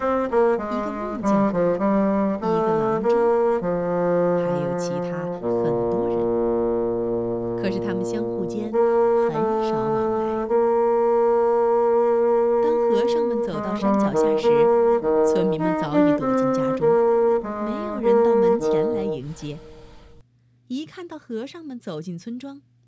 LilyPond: \new Staff \with { instrumentName = "bassoon" } { \time 4/4 \tempo 4 = 100 c'8 ais8 gis4 g8 f8 g4 | a4 ais4 f2~ | f4 ais,2.~ | ais,2~ ais,8 ais4 a8~ |
a4. ais2~ ais8~ | ais2~ ais8 gis8 g8 dis8 | ais4 dis4 dis'8 d'8 c'4 | ais4 gis4 ais4 dis4 | }